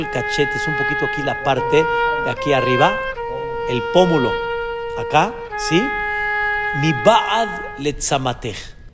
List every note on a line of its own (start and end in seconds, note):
0.00 1.56 G#4
1.56 2.35 A#4
2.36 3.15 C5
3.15 5.49 A#4
5.49 7.86 G#4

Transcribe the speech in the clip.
el cachete, es un poquito aquí la parte de aquí arriba, el pómulo, acá, ¿sí? Mi Baad Letzamatej.